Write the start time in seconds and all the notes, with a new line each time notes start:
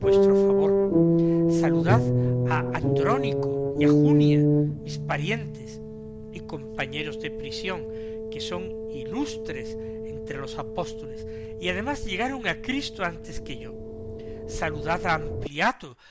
0.01 G3
0.90 E3
1.87 B2
2.82 C#3
3.75 D3
4.67 A3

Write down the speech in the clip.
vuestro favor. Saludad a Andrónico y a Junia, mis parientes y compañeros de prisión, que son ilustres entre los apóstoles, y además llegaron a Cristo antes que yo. Saludad a Ampliato,